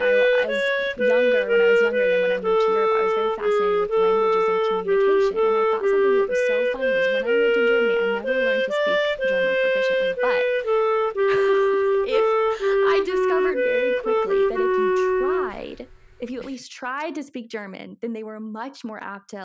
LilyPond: \new Staff \with { instrumentName = "clarinet" } { \time 4/4 \tempo 4 = 124 b'4 cis''4 b'4 ais'4 | b'4 a'2 gis'4 | a'2 g'4 a'4 | g'4 b'4 c''4 ais'4~ |
ais'4 c''4 d''4 c''4~ | c''4 b'4 a'4 g'4~ | g'4 a'4 g'4 fis'4 | b'4 a'8 g'8 fis'2 | }